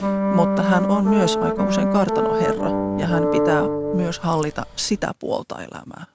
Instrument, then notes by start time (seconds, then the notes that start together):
bassoon
0.00 G3
1.04 A3
1.55 G3
2.06 A3
2.55 G2
3.06 D3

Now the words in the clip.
mutta hän on myös aika usein kartanoherra ja hän pitää myös hallita sitä puolta elämää.